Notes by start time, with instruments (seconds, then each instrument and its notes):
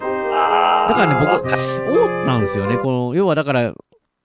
0.00 tuba C4, trombone D#4, horn G4, trumpet C5
0.23 tuba A#3
0.45 tuba G#3, horn G#4
0.70 horn A#4
0.93 tuba F3, trombone G#4, horn C5, trumpet F5
1.43 tuba C3, trombone G4, trumpet D#5
1.67 trumpet D5
1.88 tuba F3, trombone G#4
2.38 tuba G3, trombone G4, horn B4
2.64 trombone F4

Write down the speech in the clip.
あー。だからね、僕思ったんですよね。この、要はだから、